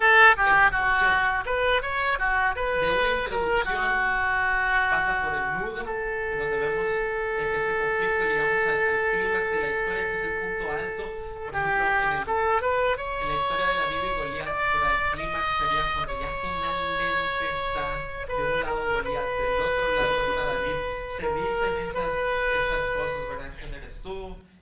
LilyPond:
\new Staff \with { instrumentName = "oboe" } { \time 4/4 \tempo 4 = 82 a'8 g'8 fis'4 b'8 cis''8 fis'8 b'8~ | b'8 ais'8 fis'2. | a'1~ | a'2.~ a'8. g'16~ |
g'8. a'8 b'8 cis''2 d''16~ | d''8. dis''4~ dis''16 cis''2~ | cis''4 b'8 ais'8 b'2~ | b'4 ais'4 b'2 | }